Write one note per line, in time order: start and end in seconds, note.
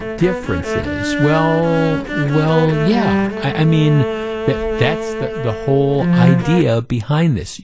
0.00 0.20 A3
0.22 0.42 B3
0.46 0.63 C#4
0.63 0.84 A3
0.84 1.63 D4
1.63 2.04 C#4
2.07 2.28 D4
2.29 2.48 C#4
2.48 2.69 B3
2.70 2.91 A3
2.91 3.30 G3
3.30 5.98 A3
6.00 6.40 F3
6.40 6.61 A#3